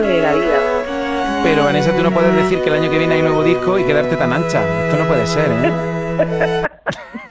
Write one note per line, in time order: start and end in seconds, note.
0.00 0.42 C#4
0.00 0.83 G#4
0.00 1.69 C#5
0.00 0.86 E5
0.42 0.84 B3
0.84 1.26 A#3
0.84 1.66 C#4
0.84 2.10 F#5
1.27 1.68 G#3
1.66 2.50 F#3
1.66 4.16 F#4
1.66 2.09 B4
2.09 2.50 A#4
2.09 2.52 E5
2.50 3.33 B3
2.50 6.65 B4
2.50 3.76 D#5
3.34 4.17 B2
3.76 6.26 E5
4.16 6.65 E3
4.16 6.25 G#4
6.27 6.65 A4
6.27 6.65 F#5